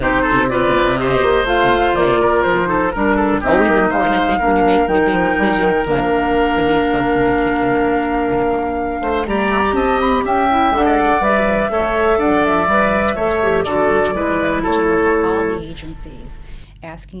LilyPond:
<<
  \new Staff \with { instrumentName = "flute" } { \time 4/4 \tempo 4 = 123 c''4 d''4 dis''4 f''4 | d''4 c''4 ais'4 dis''4 | f''2 g''2 | f''1~ |
f''2. ais''4 | a''8 b''8 g''4 fis''4 e''4~ | e''4 fis''8 e''2~ e''8 | d''2 cis''2 | }
  \new Staff \with { instrumentName = "oboe" } { \time 4/4 g'8 a'8 b'4 c''2~ | c''8 ais'4 a'8 ais'8 a'8 g'4 | c''4 ais'2.~ | ais'1~ |
ais'2~ ais'8 c''8 d''4 | dis''4 e''4~ e''16 d''4.~ d''16 | cis''4 d''2 cis''4 | a'4 b'4 a'2 | }
  \new Staff \with { instrumentName = "clarinet" } { \time 4/4 dis'4 f'4 g'4 f'4~ | f'4. dis'8 d'4 dis'4~ | dis'4 d'4 dis'2 | d'1~ |
d'2. g'4~ | g'4. e'8 a'4 b'4 | a'2 b'4 a'8 g'8 | fis'4 e'2. | }
  \new Staff \with { instrumentName = "bassoon" } { \time 4/4 c'2~ c'8 ais8 a4 | ais4 f4 g4 c'8 ais8 | gis4 ais4 dis8 f8 g8 dis8 | ais1~ |
ais2~ ais8 a8 g4 | c'4 cis'4 d'4 g4 | a4 d'4 g4 a4 | d4 gis4 a2 | }
>>